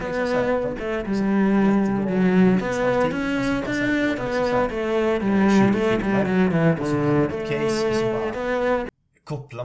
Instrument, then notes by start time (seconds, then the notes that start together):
cello
0.00 B3
0.79 A3
1.06 G3
2.07 F#3
2.60 B3
3.11 C#4
3.65 D4
4.17 B3
4.70 A3
5.21 G3
5.73 A3
6.01 G3
6.25 F#3
6.51 E3
6.78 D3
7.30 A3
8.33 B3